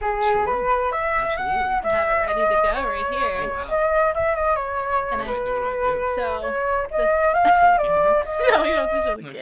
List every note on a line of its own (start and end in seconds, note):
0.01 0.46 G#4
0.46 0.92 B4
0.92 1.36 E5
1.36 1.82 F#5
1.83 2.27 E5
2.27 2.73 D#5
2.74 3.66 C#5
3.68 4.14 D#5
4.14 4.35 E5
4.35 4.56 D#5
4.56 5.24 C#5
5.26 6.40 B4
6.41 6.87 C#5
6.90 7.34 D#5
7.34 7.77 F5
7.77 8.23 D5
8.24 9.16 D#5